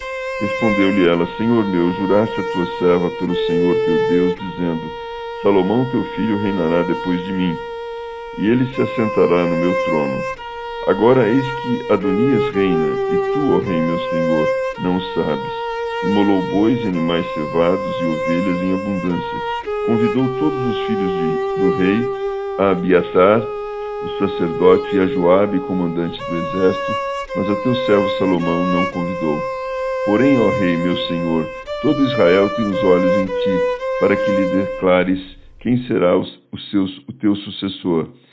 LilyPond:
\new Staff \with { instrumentName = "violin" } { \time 4/4 \tempo 4 = 55 c''4 ais'2 a'4 | ais'1 | c''4. ais'4. gis'8 g'8~ | g'8 c''4 ais'2 c''8~ |
c''4. ais'8 gis'8 g'4.~ | g'4 gis'2. | cis''4 c''4 cis''8 c''4.~ | c''4 d''4 c''8 b'8 c''4 | }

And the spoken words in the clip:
Respondeu-lhe ela: Senhor meu, juraste a tua serva pelo Senhor teu Deus, dizendo: Salomão teu filho reinará depois de mim, e ele se assentará no meu trono. Agora eis que Adonias reina, e tu, ó rei meu senhor, não sabes. Imolou bois e animais cevados e ovelhas em abundância. Convidou todos os filhos de, do rei, a Abiatar, o sacerdote, e a Joabe, comandante do exército, mas a teu servo Salomão não convidou. Porém, ó rei, meu senhor, todo Israel tem os olhos em ti, para que lhe declares quem será os, os seus, o teu sucessor,